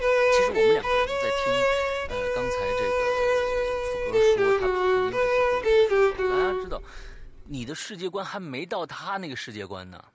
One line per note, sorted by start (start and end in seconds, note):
0.00 0.51 B4
0.54 0.80 A4
0.83 1.07 B4
1.07 2.08 C#5
2.09 4.12 B4
4.12 4.37 A4
4.37 4.61 G4
4.61 5.11 F#4
5.11 5.62 B4
5.64 5.89 A4
5.89 6.15 G4
6.18 6.68 F#4